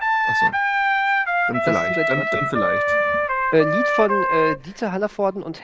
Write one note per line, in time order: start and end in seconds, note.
0.00 0.51 A5
0.52 1.26 G5
1.26 1.51 F5
1.53 2.53 E5
2.53 3.28 D5
3.28 3.54 C5
3.59 4.08 D5
4.08 4.59 C5